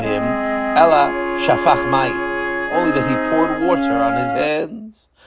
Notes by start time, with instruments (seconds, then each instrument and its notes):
0.00 bassoon G#3, clarinet C4, oboe G#4, flute D#5
0.89 bassoon C#3, clarinet F4, flute C#5
2.68 bassoon C4, clarinet D#4, flute D#5
3.57 clarinet C#4, flute F5
3.64 bassoon C#4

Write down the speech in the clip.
him. Ella Shafach Maim. Only that he poured water on his hands.